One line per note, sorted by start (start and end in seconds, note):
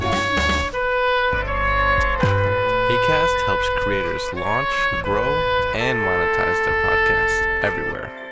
0.00 0.72 C#5
0.73 1.45 B4
1.46 2.18 C#5
2.18 4.35 B4
4.35 5.04 C#5
5.04 5.76 B4
5.78 7.95 A4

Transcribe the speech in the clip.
ACAST helps creators launch, grow, and monetize their podcasts everywhere.